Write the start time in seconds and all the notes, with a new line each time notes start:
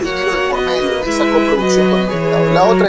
0.00 A#3 F#4 C#5 F#5
0.51 B3 B4 D#5
0.80 A#3
1.04 G#3 E4 E5
1.57 F#3 F#4 D#5
2.06 E3 G#4 C#5
2.58 F#3 F#4 A#4